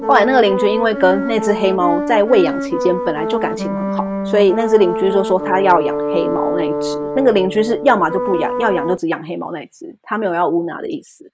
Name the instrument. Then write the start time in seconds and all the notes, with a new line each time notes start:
bassoon
0.00 A3
0.42 B3
0.90 C#4
1.36 A3
1.77 D4
2.24 C#4
2.69 B3
3.14 A3
3.57 G3
4.47 A3
5.36 D3
8.06 B3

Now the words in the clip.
后来那个邻居因为跟那只黑猫在喂养期间本来就感情很好，所以那只邻居就说他要养黑猫那一只，那个邻居是要么就不养，要养就只养黑猫那一只，他没有要乌娜的意思。